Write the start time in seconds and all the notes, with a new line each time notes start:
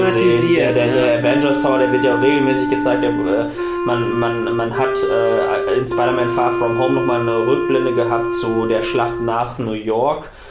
0.00 F4
0.62 D#4
1.19 D4
3.54 F4
4.72 G4
5.87 F4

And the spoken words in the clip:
Der, thematisiert, der, ja. der Avengers Tower, der wird ja regelmäßig gezeigt. Der, äh, man, man, man hat äh, in Spider-Man Far From Home nochmal eine Rückblende gehabt zu der Schlacht nach New York.